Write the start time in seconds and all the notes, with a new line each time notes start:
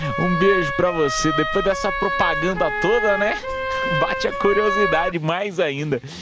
0.00 C#5
0.85 D#5
1.70 C#5
2.54 G#4
3.42 C5
4.29 C#5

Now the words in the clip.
Um beijo para você. Depois dessa propaganda toda, né? Bate a curiosidade mais ainda.